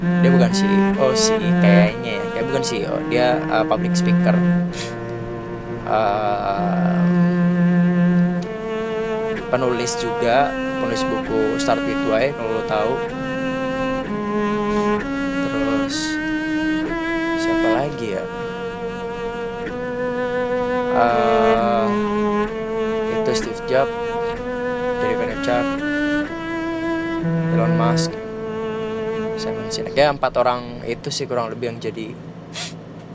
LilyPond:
\new Staff \with { instrumentName = "cello" } { \time 4/4 \tempo 4 = 64 f8 g8 a8 f8 ais4 dis4 | f4 ais,2 f4~ | f4 a4 ais4 c'4 | cis'4 ais4 c'4 gis4 |
cis'4 dis'4 e'4 ais4~ | ais4 b4. a8 gis4 | a4 ais4 b4 cis'8 d'8 | e'4 e4 a2 | }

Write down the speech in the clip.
dia bukan CEO sih kayaknya ya. Kayak bukan CEO dia uh, public speaker. Uh, penulis juga penulis buku Start with Why kalau lo tahu terus siapa lagi ya? Uh, itu Steve Jobs Gary Vaynerchuk Elon Musk Simon Sinek. Ya empat orang itu sih kurang lebih yang jadi